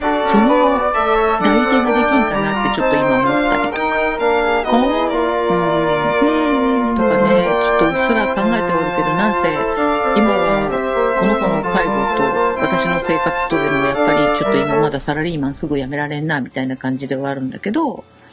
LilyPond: <<
  \new Staff \with { instrumentName = "violin" } { \time 4/4 \tempo 4 = 129 d''2 e''4 fis''4 | g''4 ais''4 a''8 g''8 f''4 | g''4 f''4 dis''4 d''4~ | d''2. c''4 |
g''2 a''2~ | a''4 f''2 e''4~ | e''4 a''2 g''4 | a''4 g''4 f''4 e''4 | }
  \new Staff \with { instrumentName = "flute" } { \time 4/4 a'4 b'8 d''4 cis''8 d''4~ | d''2 c''4. ais'8~ | ais'4. gis'8 fis'8 gis'8 ais'4~ | ais'2. c''4 |
d''4 c''2.~ | c''4 d''2 c''4~ | c''8 ais'8 a'8 ais'8 c''2~ | c''4 cis''4 d''4. cis''8 | }
  \new Staff \with { instrumentName = "trombone" } { \time 4/4 fis'2 a'2 | d'4 g'8 f'8 dis'4 f'4 | dis'4 d'4 dis'4 f'4~ | f'1~ |
f'4 e'4 f'2~ | f'8 a'4. g'2 | c'4 f'2 e'4 | f'4 g'4 a'4 ais'8 a'8 | }
  \new Staff \with { instrumentName = "bassoon" } { \time 4/4 d'8 cis'8 b4 a4 d'8 c'8 | ais8 a8 g4 c'4 d'4 | dis'4 ais4 b4 ais4~ | ais2. a4 |
ais4 c'4 f2 | f'8 e'8 d'8 c'8 b8 g8 c'8 ais8 | a8 g8 f8 g8 a8 ais8 c'4 | f'4 e'4 d'4 g8 a8 | }
>>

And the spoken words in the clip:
その代理店ができんかなってちょっと今思ったりとか。うんうんうんうん。とかね、ちょっとうっすら考えておるけどなんせ今はこの子の介護と私の生活とでもやっぱりちょっと今まだサラリーマンすぐ辞められんなみたいな感じではあるんだけど、